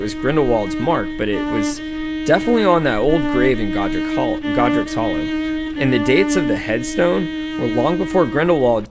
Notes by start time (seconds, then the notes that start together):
0.00 D#4
1.31 D4
1.76 D#4
3.08 D4
3.53 D#4
4.41 D4
4.85 D#4
5.75 D4
6.60 D#4